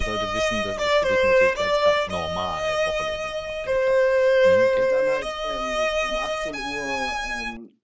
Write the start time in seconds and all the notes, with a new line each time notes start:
0.00 D#5
0.78 D5
1.03 C5
1.55 D5
2.10 D#5
3.66 C5
5.22 D#5
6.53 G#5